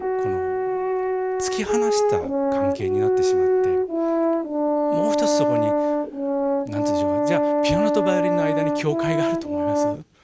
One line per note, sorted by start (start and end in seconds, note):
0.00 1.65 F#4
1.65 2.21 G#4
2.22 2.78 C#4
2.78 3.88 F#4
3.88 4.43 E4
4.43 6.10 D4
6.11 6.66 C#4
6.66 8.87 D4
8.87 9.42 E4
9.43 9.98 D4